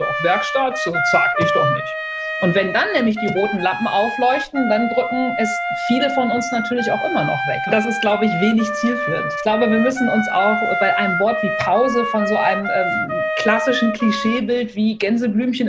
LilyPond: \new Staff \with { instrumentName = "trumpet" } { \time 4/4 \tempo 4 = 133 d''4. dis''8 f''4 d''4 | dis''2. f''8 g''8 | gis''2 f''2~ | f''2. g''4~ |
g''2 f''4 d''4~ | d''4 dis''4 fis''4 f''4~ | f''4 dis''4 cis''4 dis''4 | f''4 dis''2 cis''4 | }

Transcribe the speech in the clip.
doch Werkstatt? So, zack, ich doch nicht. Und wenn dann nämlich die roten Lampen aufleuchten, dann drücken es viele von uns natürlich auch immer noch weg. Das ist, glaube ich, wenig zielführend. Ich glaube, wir müssen uns auch bei einem Wort wie Pause von so einem ähm, klassischen Klischeebild wie Gänseblümchen